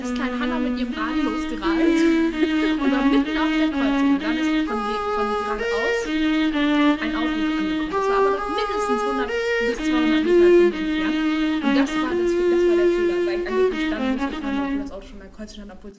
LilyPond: \new Staff \with { instrumentName = "viola" } { \time 4/4 \tempo 4 = 129 b2 dis'4. e'8~ | e'4 dis'4 cis'4 dis'4 | cis'4 dis'4 gis'2 | ais'4 dis'4 d'4 dis'4~ |
dis'4 g'4 gis'2 | ais'4 dis'4 f'4 dis'4~ | dis'4 cis'8 dis'8 f'2~ | f'4 fis'8 dis'8 c'8 cis'16 dis'16 cis'4 | }